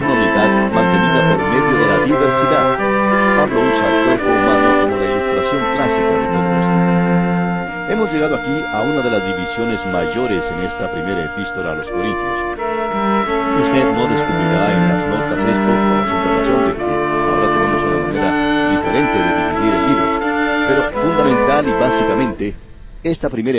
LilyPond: <<
  \new Staff \with { instrumentName = "oboe" } { \time 4/4 \tempo 4 = 86 a'4 c''4 d''4 e''4 | d''4 c''4 d''4 e''4~ | e''4 f''2.~ | f''1~ |
f''4 d''4 e''4. f''8~ | f''2 e''2 | d''2 fis''4 g''4 | e''4 f''4 e''8 d''8 c''4 | }
  \new Staff \with { instrumentName = "saxophone" } { \time 4/4 e'4 a'4. b'8 c''4 | b'4 a'4 g'2 | a'2. ais'4~ | ais'1~ |
ais'4 f'4 ais'4 a'4~ | a'2 ais'4 a'8 g'8 | f'2 a'2~ | a'2 b'4 a'4 | }
  \new Staff \with { instrumentName = "cello" } { \time 4/4 c'2 f'4 g'4~ | g'8 f'8 e'4 d'4 c'4~ | c'2. d'4~ | d'1~ |
d'2. cis'4 | d'2. cis'4 | a2 d'4 e'4~ | e'4 d'4 b4 e'4 | }
  \new Staff \with { instrumentName = "cello" } { \time 4/4 a8 g8 f8 e8 d4 c4 | g4 a4 b4 c'4 | a4 f2 ais4~ | ais1~ |
ais2 a8 g8 a4 | d8 e8 f8 d8 g4 a4 | d2. d'4 | cis'4 d'4 gis4 a4 | }
>>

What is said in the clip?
una unidad mantenida por medio de la diversidad. Pablo usa al cuerpo humano como la ilustración clásica de todo esto. Hemos llegado aquí a una de las divisiones mayores en esta primera epístola a los Corintios. Usted no descubrirá en las notas esto por la simple razón de que ahora tenemos una manera diferente de dividir el libro. Pero fundamental y básicamente, esta primera